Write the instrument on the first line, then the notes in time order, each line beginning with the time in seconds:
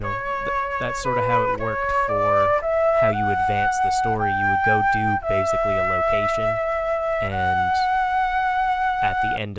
flute
0.02 C#5
1.04 B4
1.59 C#5
2.08 D5
2.61 E5
3.12 F#5
4.18 G5
5.22 E5
7.30 F#5